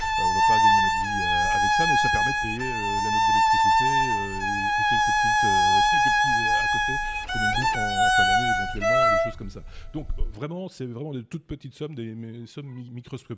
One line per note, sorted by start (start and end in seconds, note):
0.00 1.03 A5
1.03 2.59 G#5
2.59 4.40 A5
4.40 7.24 G#5
7.28 7.54 F#5
7.54 7.62 G#5
7.62 7.73 A5
7.73 8.77 F#5
8.81 9.32 E5